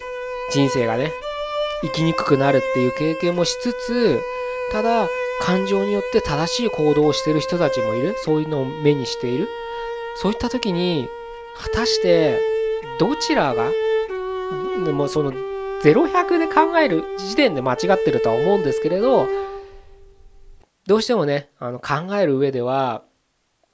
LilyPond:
\new Staff \with { instrumentName = "violin" } { \time 4/4 \tempo 4 = 98 b'2 d''4 c''4~ | c''4. b'2~ b'8~ | b'2.~ b'8 c''8~ | c''4. ais'2~ ais'8~ |
ais'2. a'4~ | a'4 ais'4 a'4 fis'4~ | fis'4 g'2.~ | g'4 a'2 g'4 | }